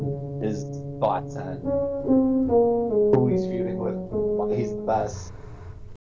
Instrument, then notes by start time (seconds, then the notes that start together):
tuba
0.00 C#3
1.64 C#4
2.07 C4
2.48 A#3
2.89 G#3
3.28 F#3
4.12 G#3